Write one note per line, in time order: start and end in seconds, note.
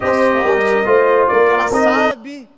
0.00 0.43 C4
0.00 0.85 G4
0.00 0.44 C5
0.00 1.27 D#5
0.43 0.85 G3
0.43 0.86 A#4
0.85 1.28 A3
0.85 1.71 F4
0.85 1.29 C5
1.27 1.70 A#3
1.27 1.93 A#4
1.27 1.70 D5
1.70 2.11 C4
1.70 2.11 D#4
1.70 2.11 D#5
1.93 2.11 A4